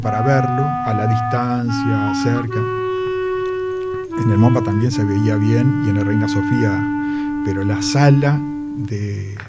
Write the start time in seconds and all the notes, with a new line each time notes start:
0.02 B3
1.64 C#4
2.47 F#4
4.08 E4
4.87 D4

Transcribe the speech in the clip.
para verlo, a la distancia, cerca. En el MoMA también se veía bien y en el Reina Sofía, pero la sala de-